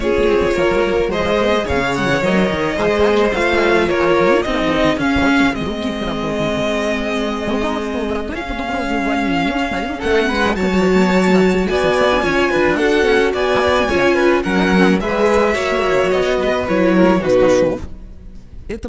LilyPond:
<<
  \new Staff \with { instrumentName = "violin" } { \time 4/4 \tempo 4 = 108 cis''2 dis''4 f''8 fis''8 | dis''2 f''4 cis''4 | dis''4 f''4 dis''2~ | dis''2. f''4~ |
f''2 fis''4 a''4~ | a''4 gis''2 fis''4 | gis''2 fis''4 e''4~ | e''4 dis''4 cis''4 b'4 | }
  \new Staff \with { instrumentName = "violin" } { \time 4/4 gis'4 ais'4 c''4 cis''4~ | cis''4 c''2 ais'4 | gis'1~ | gis'1~ |
gis'2 a'8 b'8 cis''4~ | cis''4 d''4 cis''8 b'8 a'4 | d''4 cis''8 b'8 ais'4 b'4 | cis''4. b'4 ais'8 fis'4 | }
  \new Staff \with { instrumentName = "viola" } { \time 4/4 f'2 gis'2 | ais'4 gis'4 f'2 | dis'4 cis'4 c'2~ | c'2. cis'4~ |
cis'2. fis'4~ | fis'2 f'4 fis'4~ | fis'4 f'4 cis'4 gis'4 | fis'2 e'4 dis'4 | }
  \new Staff \with { instrumentName = "cello" } { \time 4/4 cis'8 c'8 ais4 gis4 cis4 | fis8 dis8 gis4 a4 ais4 | c'4 cis'4 gis2~ | gis2. cis'4~ |
cis'2 a8 gis8 fis4~ | fis4 b4 cis'8 d'4 cis'8 | b4 cis'4 fis4 gis4 | ais4 b4 fis4 b,4 | }
>>